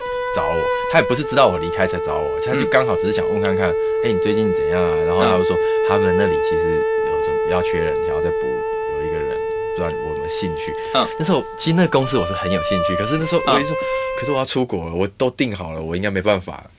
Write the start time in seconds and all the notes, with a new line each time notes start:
0.00 B4
1.21 A4
12.01 D5
13.22 C5